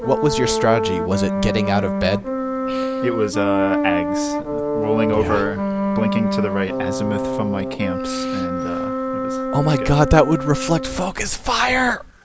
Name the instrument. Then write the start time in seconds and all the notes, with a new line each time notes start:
bassoon
0.00 A3
1.08 G3
2.23 C4
3.31 D4
4.43 D3
5.55 G3
6.65 C3
7.77 C4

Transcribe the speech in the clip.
What was your strategy? Was it getting out of bed? It was uh, Ags rolling over, blinking to the right, azimuth from my camps, and uh, it was. Oh my good. god, that would reflect focus fire.